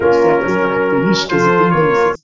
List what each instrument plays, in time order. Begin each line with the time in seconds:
0.00 tuba A#3, trombone C#4, horn F4, trumpet A#4
0.42 tuba F#3, horn A#4
1.28 tuba F3, trombone F4, horn A4, trumpet C5
1.71 tuba A#3, horn A#4, trumpet C#5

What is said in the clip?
com certas características e tendências,